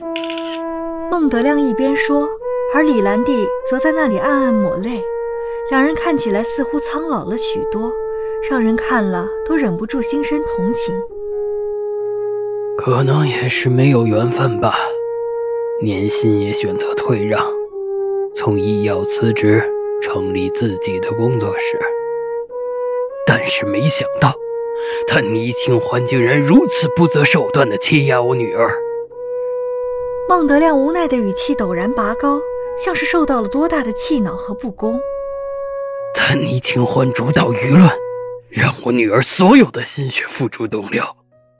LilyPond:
\new Staff \with { instrumentName = "horn" } { \time 4/4 \tempo 4 = 50 e'4 a'4 b'4 c''4 | ais'2 a'2~ | a'16 ais'4 gis'4. fis'8 f'8.~ | f'16 ais'4 gis'4. g'8 gis'8.~ |
gis'4~ gis'16 ais'4. b'8 cis''8.~ | cis''16 ais'4 b'2 ais'8.~ | ais'16 b'2.~ b'8.~ | b'4 cis''4. b'4. | }